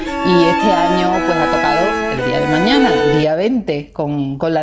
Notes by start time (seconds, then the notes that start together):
0.00 E4 C#5
0.06 C#4 A5
0.58 D#5
1.10 B3 E5 G#5
1.64 A3
2.18 B3 D#4 B4 F#5
2.72 A4